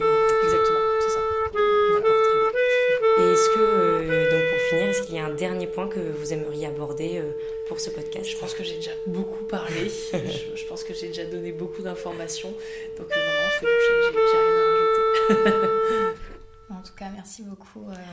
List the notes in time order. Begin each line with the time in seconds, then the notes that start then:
0.00 A4
1.53 G#4
2.01 A4
2.53 B4
3.00 A4
4.07 B4
5.04 A4
13.10 D5
13.62 A#4
14.13 A4